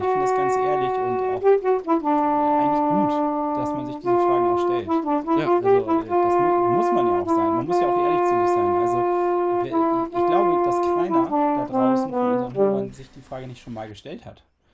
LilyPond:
\new Staff \with { instrumentName = "saxophone" } { \time 4/4 \tempo 4 = 149 fis'2.~ fis'8 g'8 | fis'8 e'8 d'2.~ | d'2 f'2 | e'8 d'8 e'8 f'8 g'8 e'8 f'4~ |
f'2 e'4 f'4~ | f'1 | e'4 f'2~ f'8 e'8 | d'4 c'4 b4 g4 | }